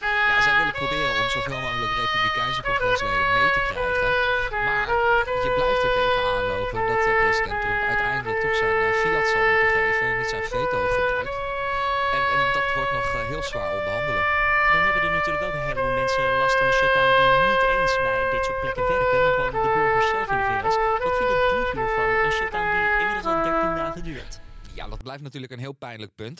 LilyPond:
\new Staff \with { instrumentName = "oboe" } { \time 4/4 \tempo 4 = 80 gis'4 cis''4 dis''4. cis''16 b'16 | cis''4 b'4 gis'8 ais'8 b'4~ | b'4 a'4 gis'4 a'4~ | a'2 b'4 cis''4~ |
cis''2 d''2~ | d''4 c''2.~ | c''4 b'4 a'4 g'8 a'8 | b'4 a'4 gis'4 e'4 | }